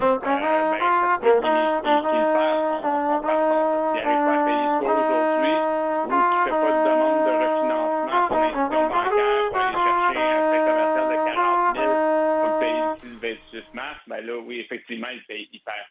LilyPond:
\new Staff \with { instrumentName = "trombone" } { \time 4/4 \tempo 4 = 148 c'8 cis'8 dis'4 f'4 ais8 dis'8~ | dis'8 d'8 dis'2 d'4 | dis'2 d'2 | dis'2. f'4 |
dis'1 | f'8 dis'8 cis'8 dis'8 f'16 fis'16 gis'4 fis'8 | f'4 dis'2. | f'4 dis'2. | }